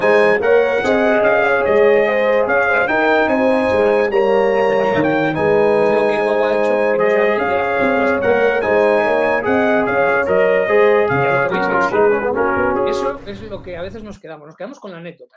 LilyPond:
<<
  \new Staff \with { instrumentName = "trumpet" } { \time 4/4 \tempo 4 = 146 gis''4 fis''2 f''4 | dis''2 f''4 g''4 | gis''2 ais''2~ | ais''16 g''8. gis''2.~ |
gis''4 dis''4 f''2 | fis''4 gis''2 fis''4 | f''4 dis''2 f''4 | ais'4 b'4 ais'4 gis'4 | }
  \new Staff \with { instrumentName = "horn" } { \time 4/4 c''4 cis''4 dis''4. cis''8~ | cis''4 c''4 cis''8 c''8 ais'4 | c''2 cis''2~ | cis''4 b'2 c''4~ |
c''2 cis''2~ | cis''4 c''4 cis''4 dis''4 | cis''2 c''4 cis''4 | cis'4 gis'4 fis'2 | }
  \new Staff \with { instrumentName = "trombone" } { \time 4/4 dis'4 ais'4 gis'2~ | gis'2. dis'4~ | dis'2 ais2~ | ais4 dis'2.~ |
dis'4 gis'2. | ais'4 dis'2 gis'4~ | gis'4 ais'4 gis'2 | fis'8 f'8 dis'8 cis'16 b16 cis'2 | }
  \new Staff \with { instrumentName = "tuba" } { \time 4/4 gis4 ais4 c'4 cis'4 | gis2 cis'4 dis'4 | c'4 gis4 g2 | dis4 gis2.~ |
gis2 cis'4 c'4 | ais4 gis4 ais4 c'4 | cis'4 fis4 gis4 cis4 | fis4 gis4 ais8 b8 cis'4 | }
>>